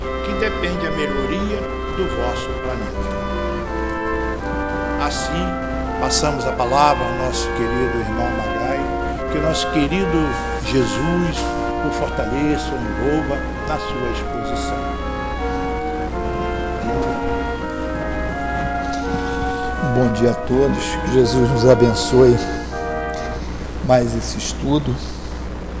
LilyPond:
<<
  \new Staff \with { instrumentName = "flute" } { \time 4/4 \tempo 4 = 82 e''4 d''4 e''2 | d''4 c''4 d''4 e''4 | f''4 gis''4 g''4. f''8~ | f''8 e''8 f''8 g''4 gis''4 f''8~ |
f''8 fis''4 gis''2 f''8~ | f''8 gis''8 fis''4 f''2 | dis''4 f''4 fis''4 dis''4 | gis''4 f''2 dis''4 | }
  \new Staff \with { instrumentName = "oboe" } { \time 4/4 c''4 b'4 c''2 | b'4 a'4 g'2 | a'8 ais'8 c''4 cis''4 c''4 | ais'8 c''4 cis''4 c''4 ais'8~ |
ais'4. gis'4 c''4 cis''8~ | cis''2 c''4 ais'4~ | ais'8 gis'4. fis'2 | b'4 ais'4. gis'8 g'4 | }
  \new Staff \with { instrumentName = "clarinet" } { \time 4/4 g'1~ | g'8 f'8 e'4 d'4 c'4~ | c'4 f'2 e'8 f'8~ | f'8 g'8 gis'8 ais'4 dis'4 f'8~ |
f'8 dis'2 gis'4.~ | gis'4 cis'8 dis'8 f'4 cis'4 | dis'4 cis'2 b8 ais8 | dis'2 d'4 ais4 | }
  \new Staff \with { instrumentName = "bassoon" } { \time 4/4 c'4 g4 c'2 | g4 a4 b4 c'4 | a4 f4 ais4 c'8 cis'8~ | cis'8 c'4 ais4 c'4 d'8~ |
d'8 dis'4 c'4 gis4 cis'8~ | cis'8 c'8 ais4 a4 ais4 | c'4 cis'4 ais4 b4 | gis4 ais4 ais,4 dis4 | }
>>